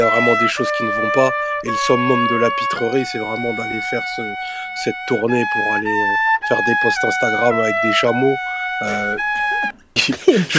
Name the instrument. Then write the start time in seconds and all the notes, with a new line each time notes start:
trumpet
0.00 E5
0.56 D5
1.65 C#5
2.76 F#5
5.27 G#5
5.84 A5
6.41 G#5
6.95 F#5
7.50 E5
8.06 F#5
9.17 G#5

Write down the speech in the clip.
a vraiment des choses qui ne vont pas. Et le summum de la pitrerie, c'est vraiment d'aller faire ce, cette tournée pour aller faire des posts Instagram avec des chameaux. je